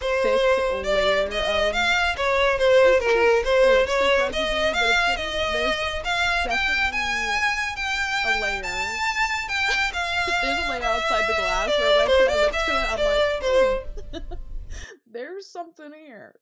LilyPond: \new Staff \with { instrumentName = "violin" } { \time 4/4 \tempo 4 = 139 c''2 d''4 dis''4 | f''4 cis''4 c''4 ais'4 | c''4 cis''4 dis''4 f''4 | dis''2 f''4 g''4 |
gis''2 g''2 | a''2 g''4 f''4~ | f''4 e''2 d''4 | c''8 d''8 e''4 d''4 c''4 | }